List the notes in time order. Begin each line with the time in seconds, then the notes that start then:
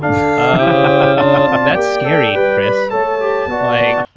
0.00 D4 A4 F5
0.58 E4 G4 C5 G5
1.17 D4 F4 D5 A5
1.46 C4
1.73 A#3 G4 G5
2.04 A4
2.33 G3 B4
2.61 B5
2.89 A3 A4 C#5 A5
3.20 G4
3.46 B3 F#4 D5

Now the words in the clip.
uh, that's scary, Chris. Like,